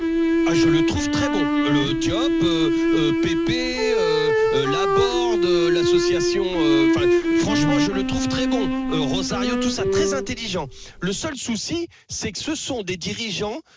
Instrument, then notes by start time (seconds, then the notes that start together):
viola
0.00 E4
0.95 D4
1.87 E4
3.76 A4
4.64 G4
5.11 F4
6.54 E4
6.99 F4
7.23 E4
7.46 D4
7.89 C4
9.29 B3
9.78 G3